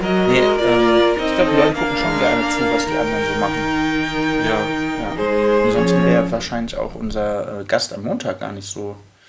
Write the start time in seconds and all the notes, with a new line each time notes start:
0.00 F#3 F#4 A#4 D#5
0.31 G#3
0.57 A#3 F4 D5
1.16 C4 D#4 D#5
1.45 A4
1.72 A#3 D4 A#4 F5
2.05 G#3
2.30 A#3
2.86 D#3 D#4 G5
5.15 G#3 G#4 C5
5.75 F3 C#4 C#5